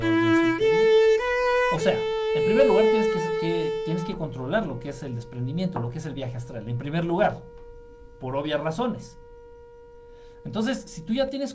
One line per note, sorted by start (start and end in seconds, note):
0.01 0.59 E4
0.59 1.18 A4
1.18 1.77 B4
1.79 4.15 A4
4.15 11.28 A#4